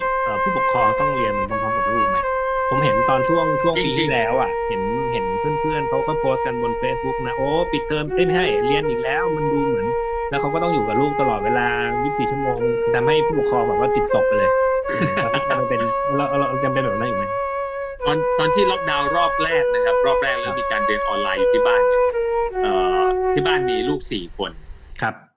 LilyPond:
\new Staff \with { instrumentName = "flute" } { \time 4/4 \tempo 4 = 80 c''2 cis''4 c''4~ | c''4 ais'2.~ | ais'2~ ais'8. fis'8 gis'8 ais'16~ | ais'4.~ ais'16 gis'2~ gis'16~ |
gis'8. ais'4 gis'4 c''4 cis''16~ | cis''1 | b'4 cis''4 b'4 cis''4~ | cis''8 b'4 ais'8 fis'2 | }